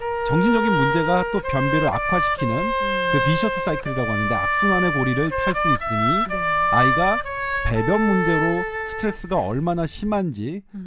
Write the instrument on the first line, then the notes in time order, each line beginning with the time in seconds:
oboe
0.00 A#4
1.43 C5
1.91 D5
2.37 C5
3.84 D5
5.30 C5
5.53 D5
5.80 E5
6.29 D5
7.24 C#5
7.74 A4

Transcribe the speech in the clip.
정신적인 문제가 또 변비를 악화시키는 음. 그 비셔스 사이클이라고 하는데 악순환의 고리를 탈 수 있으니 네. 아이가 배변 문제로 스트레스가 얼마나 심한지 음.